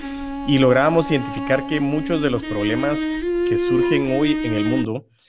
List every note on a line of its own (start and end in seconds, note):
0.00 2.42 C#4
2.42 3.21 D#4
3.21 4.02 F4
4.08 4.85 D#4